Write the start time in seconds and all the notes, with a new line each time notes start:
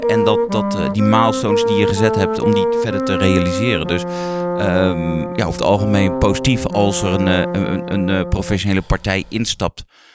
0.00 A#3
0.47 G3
0.97 C4
1.46 A#3
1.94 A3
2.39 A#3
2.87 C4
3.81 F3
5.74 C3
6.68 F3